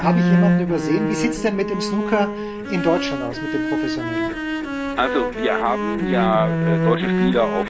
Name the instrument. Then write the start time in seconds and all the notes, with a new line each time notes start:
cello
0.01 F3
0.68 D#3
1.35 G#3
2.64 C#4
3.34 D#4
3.98 E4
4.32 D#4
4.64 C#4
4.99 B3
5.33 A3
5.65 G#3
6.00 F#3
6.34 E3
6.99 F#3
7.33 G#3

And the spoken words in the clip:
habe ich jemanden übersehen? Wie sieht's denn mit dem Snooker in Deutschland aus, mit den Professionellen? Also wir haben ja äh, deutsche Spieler auf